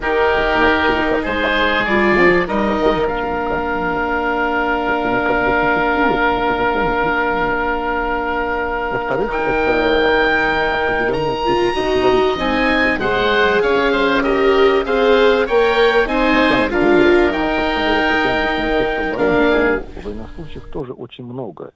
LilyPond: <<
  \new Staff \with { instrumentName = "oboe" } { \time 4/4 \tempo 4 = 97 ais'2 c''4 d''4 | dis''4 f''2.~ | f''1~ | f''2. g''4~ |
g''2 ais''2 | gis''4 fis''4 f''4 dis''4 | f''4 g''4 gis''4 f''4 | g''2. f''4 | }
  \new Staff \with { instrumentName = "oboe" } { \time 4/4 g'2 gis'2 | ais'1~ | ais'1~ | ais'1~ |
ais'2. dis''4~ | dis''4 c''4 cis''8 c''8 ais'4 | c''4 cis''4 c''4 ais'4~ | ais'2.~ ais'8 gis'8 | }
  \new Staff \with { instrumentName = "viola" } { \time 4/4 dis'2. f'4 | dis'4 d'2.~ | d'1~ | d'2. dis'4~ |
dis'2~ dis'8 f'8 fis'4 | dis'4 gis'2 g'4 | gis'4 ais'4 dis'4 f'4 | dis'2. d'4 | }
  \new Staff \with { instrumentName = "bassoon" } { \time 4/4 dis2 gis4 g8 f8 | g8 dis8 ais2.~ | ais1~ | ais2. dis4~ |
dis2. dis'4 | c'4 gis4 cis'2 | c'4 ais4 c'4 d'4 | dis'2 dis4 ais4 | }
>>